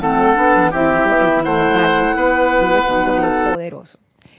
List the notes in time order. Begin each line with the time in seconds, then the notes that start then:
0.00 A3 C4 A4 F#5
0.35 B3 D4
0.71 C4 E4 G4 E5
1.08 B3
1.43 A3 C5 F#5
2.14 B3 B4
2.85 B2 D#4
3.21 A4